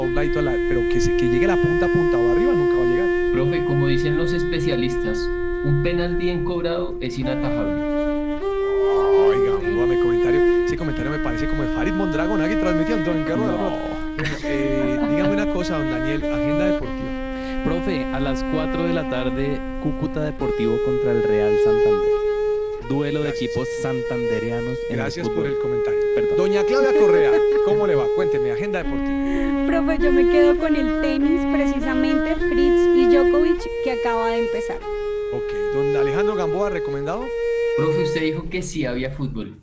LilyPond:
\new Staff \with { instrumentName = "viola" } { \time 4/4 \tempo 4 = 50 f'1~ | f'2 d'4 g'4 | f'4 dis'2. | d'4 dis'8 d'8 c'2~ |
c'4 gis'2 ais'4~ | ais'4 gis'2. | cis'4 f'8 dis'8 cis'8 dis'8 f'4 | ais'4 gis'2 ais'4 | }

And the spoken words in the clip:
a un ladito, a la- pero que, se- que llegue a la punta, a punta o arriba nunca va a llegar. Profe, como dicen los especialistas, un penal bien cobrado es inatajable. Oiga, dame comentario. Ese comentario me parece como de Farid Mondragón aquí transmitiendo en de la No. Pelota. Bueno, eh, dígame una cosa, don Daniel, agenda deportiva. Profe, a las 4 de la tarde, Cúcuta Deportivo contra el Real Santander. Duelo de equipos santandereanos en Gracias el fútbol. por el comentario. Perdón. Doña Claudia Correa, ¿cómo le va? Cuénteme, agenda deportiva. Profe, yo me quedo con el tenis, precisamente Fritz y Djokovic, que acaba de empezar. Ok, don Alejandro Gamboa, ¿recomendado? Profe, usted dijo que sí había fútbol,